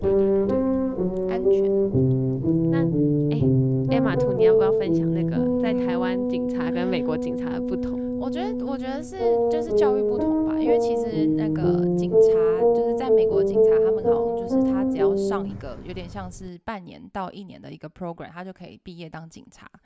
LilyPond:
\new Staff \with { instrumentName = "tuba" } { \time 4/4 \tempo 4 = 124 g4 c'4 fis4 g4 | c4 e4 d4 c4 | c'8 b8 a4 e4 b4~ | b1~ |
b2. ais4 | gis4 dis'4 ais4 dis4 | f4 a4 ais4 a8 g8 | a4 ais4 c'4 g4 | }